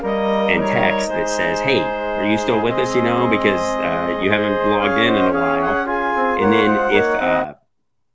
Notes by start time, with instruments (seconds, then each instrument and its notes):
0.00 bassoon G3, trombone A#3, flute A#4, clarinet D#5
0.55 trombone D#4, clarinet C#5
1.07 bassoon G#3, flute G#4, clarinet C5
2.66 trombone C4, clarinet D#5
4.26 trombone G#4, flute C5
4.79 bassoon C#4, flute C#5, clarinet F5
5.04 trombone F#4, flute C5, clarinet D#5
5.32 trombone G#4, flute C#5, clarinet F5
5.61 clarinet F#5
5.86 trombone F4, flute G#4, clarinet G#5
6.14 bassoon C4
6.37 bassoon A#3, flute C#5, clarinet F#5
6.66 bassoon G#3, flute C5
6.90 bassoon A#3, trombone D#4, flute C#5
7.18 bassoon C4, flute D#5